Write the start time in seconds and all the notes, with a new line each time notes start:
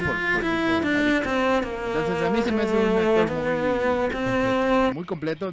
0.00 F4
0.41 E4
0.83 D4
1.24 C4
1.63 A#3
2.49 A3
3.27 B3
4.12 C4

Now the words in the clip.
Por, por su hijo adicto. Entonces, a mí se me hace un actor muy Completo. muy completo.